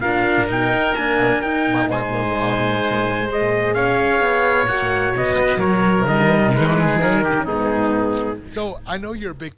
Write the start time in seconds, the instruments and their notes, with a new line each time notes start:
0.00 cello D4, horn F4, oboe A#4, trumpet F5
0.48 cello D#4, horn D#4, trumpet G5
0.94 horn A#3, cello D4, trumpet G#5
1.41 horn D#4, cello D#4, trumpet G5
1.90 cello G#3, oboe C5, trumpet G#5
3.28 horn G#4, trumpet D#5
3.73 cello C#4, oboe C#5, trumpet F5
4.20 cello B3
4.66 cello A#3, horn F#4, trumpet F#5
5.16 cello B3, trumpet D#5
5.34 oboe B4
5.56 cello F#3, oboe A#4, trumpet C#5
6.06 cello G3, horn D#4, trumpet D#5
6.53 cello G#3, trumpet B4
6.77 oboe G#4
7.02 cello D#3, trumpet A#4
7.23 oboe G4
7.37 horn C#4
7.44 cello G#2, horn B3, oboe D#4, trumpet G#4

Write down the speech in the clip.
like to hear it. I, my wife loves the ambiance of the whole thing. You know, what mm-hmm. gets her in the mood. I guess let's burn wood. You know what I'm saying? so I know you're a big